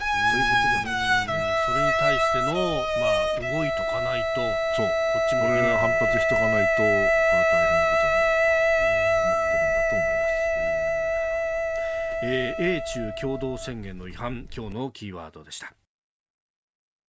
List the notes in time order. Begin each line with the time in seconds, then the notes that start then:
0.00 G#5
0.85 F#5
1.27 E5
2.54 D#5
3.42 E5